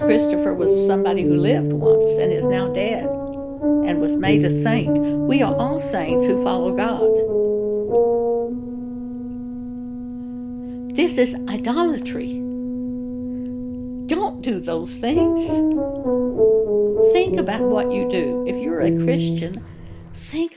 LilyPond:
\new Staff \with { instrumentName = "tuba" } { \time 4/4 \tempo 4 = 99 d'4 g4 d4 a4 | b4 cis'4 d'4 d4 | d'4 cis'4 b4. a8 | gis4 ais4 b2~ |
b1~ | b1~ | b4 e'8 dis'8 cis'8 b8 a8 gis8 | a8 fis8 b2 e4 | }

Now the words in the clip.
Christopher was somebody who lived once and is now dead and was made a saint. We are all saints who follow God. This is idolatry. Don't do those things. Think about what you do. If you're a Christian, think